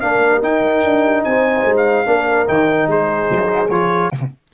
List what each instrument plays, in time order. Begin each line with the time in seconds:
0.00 tuba A#3, trombone D4, horn A#4, trumpet F5
0.41 trombone D#4, tuba D#4, trumpet G5
0.83 tuba D4
1.23 tuba C4, horn C5, trumpet G#5
1.63 tuba G#3
1.77 trumpet F5
2.05 tuba A#3, trombone D4, horn A#4
2.46 tuba D#3, trombone D#4, trumpet G5
2.87 tuba G#3, horn G#4, trumpet C5
3.30 tuba F#3
3.69 tuba F3, trombone F4, trumpet C#5